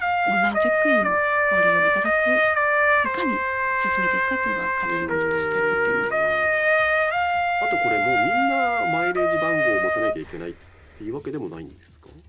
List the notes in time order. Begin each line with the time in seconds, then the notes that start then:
0.00 F5
0.54 D#5
1.04 D5
2.04 D#5
2.55 D5
3.05 C5
5.09 A#4
6.10 D#5
7.11 F5
9.15 D#5